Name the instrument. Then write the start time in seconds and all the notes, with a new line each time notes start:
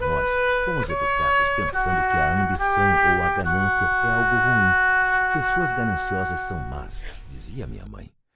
oboe
0.00 B4
0.88 C#5
1.72 F#4
2.58 G4
3.44 F#4